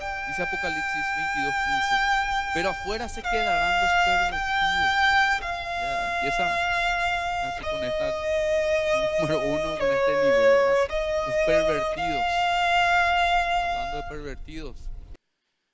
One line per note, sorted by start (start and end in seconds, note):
0.00 3.23 G5
3.23 4.31 F5
4.31 5.40 G5
5.41 7.60 F5
7.62 9.79 D#5
9.79 10.88 C#5
10.89 11.97 D#5
11.97 14.15 F5